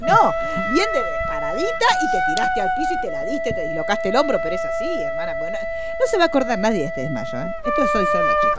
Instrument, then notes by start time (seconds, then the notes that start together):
flute
0.01 E5
1.82 F#5
3.04 E5
7.63 D5